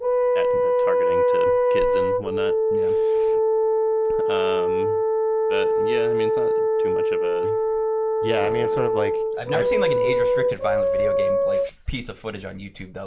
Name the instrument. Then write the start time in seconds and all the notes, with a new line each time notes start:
horn
0.00 B4
2.23 A4
9.45 B4
10.59 C#5